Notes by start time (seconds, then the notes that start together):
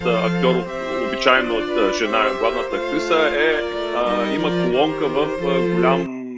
0.00 F3 A4 C5 F5
0.64 C4 G4 E5
1.34 D4 F4 D5
1.67 B4
2.02 C4 G4 C5 E5
2.37 A#3
2.69 A3 F4 F5
3.35 A#3 A#4 D5
3.73 A3
4.03 G3 D#4 D#5
4.36 F3 F4 D5
4.73 D#3 G4 C5
5.38 F3 F4 A4